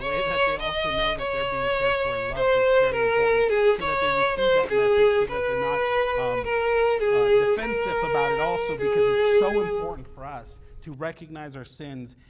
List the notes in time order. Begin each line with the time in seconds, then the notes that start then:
0.00 C#5
0.59 D#5
1.18 C#5
2.36 C5
2.92 A#4
3.49 G#4
3.80 C#5
4.36 C5
4.69 G#4
5.28 B4
6.44 A#4
6.99 G#4
7.61 A#4
8.77 G#4